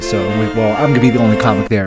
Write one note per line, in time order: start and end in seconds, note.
0.00 0.56 A3
0.00 0.29 F4
0.00 0.55 C5
0.00 1.67 F5
0.29 0.53 D#4
0.53 1.12 A#3
0.53 1.09 D4
0.53 1.12 A#4
1.10 1.67 A3
1.10 1.66 C4
1.10 1.67 C5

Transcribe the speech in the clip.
So, we, well, I'm going to be the only comic there.